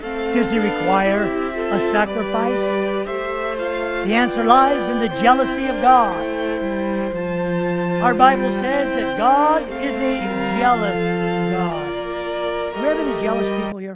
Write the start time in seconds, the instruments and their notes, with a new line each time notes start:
0.00 cello A3, viola C4, violin A4 F5
0.49 cello B3, viola D4
1.03 cello C4, viola E4, violin G4 E5
1.54 viola F4, violin A4
2.04 cello G3, viola G4, violin B4 D5
3.05 cello A3, violin C5 E5
3.57 viola F4, violin F5
4.08 cello B3, violin D5 G5
5.09 cello C4, viola E4, violin C5
5.58 cello A#3, viola D4
5.86 viola E4
6.14 cello A3
6.60 cello G3
7.12 cello F3, viola F4, violin A5
8.18 cello G3, violin G5
8.65 cello C4, viola E4
9.15 cello A#3, viola D4
9.67 cello A3, viola C4, violin F5
10.19 cello G3, violin A#4
10.69 cello F3, viola F4, violin A4
11.69 cello A#3, violin A#4 D5
12.71 cello A3, viola G4, violin D#5
13.24 cello G3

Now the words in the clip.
does He require a sacrifice? The answer lies in the jealousy of God. Our Bible says that God is a jealous God. Do we have any jealous people here?